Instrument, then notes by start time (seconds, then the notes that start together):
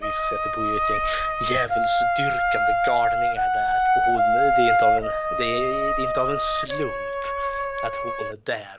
flute
0.00 D#5
1.69 F5
3.35 F#5
4.17 F5
5.00 D#5
6.67 C#5